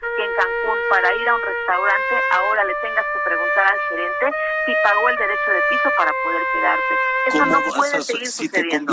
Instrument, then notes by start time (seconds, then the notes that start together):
trumpet
0.02 A#4
1.71 C5
2.59 D5
4.30 D#5
5.16 D5
6.00 C5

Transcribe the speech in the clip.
que en Cancún para ir a un restaurante ahora le tengas que preguntar al gerente si pagó el derecho de piso para poder quedarte. Eso no puede seguir si sucediendo.